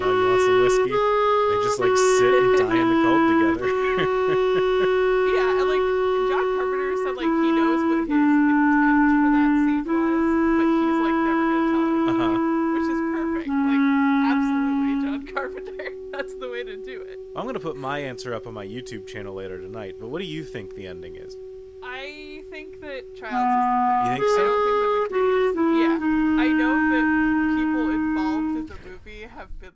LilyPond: \new Staff \with { instrumentName = "clarinet" } { \time 4/4 \tempo 4 = 67 fis'4 gis'4 fis'4 e'4 | fis'1 | e'4 d'2 e'4~ | e'2. cis'4~ |
cis'4 fis'2.~ | fis'1~ | fis'2 b4 gis'4 | fis'8 e'8 dis'2. | }